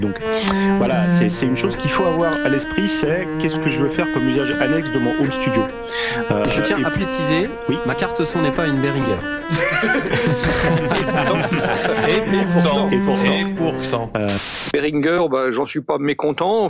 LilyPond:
\new Staff \with { instrumentName = "cello" } { \time 4/4 \tempo 4 = 137 ais8 a8 g4 f4 ais,4 | c'4 d'4 dis'4 dis4~ | dis4 dis'4 d'4 dis'4 | c'4 ais2 dis'8 d'8 |
c'4 ais2 c'8 d'8 | e'8 c'8 d'8 e'8 f'4 b4~ | b4 c'4 ais4 a4 | g8 f8 g2 c4 | }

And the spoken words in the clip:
Donc, voilà, c'est c'est une chose qu'il faut avoir à l'esprit, c'est qu'est-ce que je veux faire comme usage annexe de mon home studio. Euh, Je tiens et à puis- préciser, Oui. ma carte son n'est pas une Behringer. Et pourtant, Et pourtant. et pourtant. Behringer, bah, j'en suis pas mécontent.